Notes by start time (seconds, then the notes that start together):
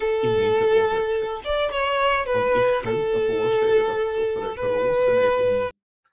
0.00 A4
1.44 D5
1.71 C#5
2.25 B4
2.85 A4
4.57 B4